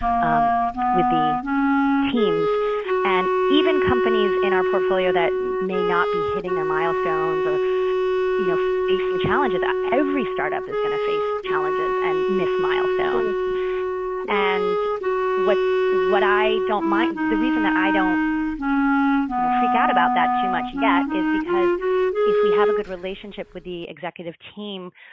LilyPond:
\new Staff \with { instrumentName = "clarinet" } { \time 4/4 \tempo 4 = 84 ais4 b4 cis'4 gis'4 | fis'1 | gis'4 fis'2.~ | fis'2. gis'4 |
fis'1 | gis'4 fis'2~ fis'8 e'8 | dis'2 cis'4 b4~ | b4 cis'8 dis'8 f'8 fis'8 gis'4 | }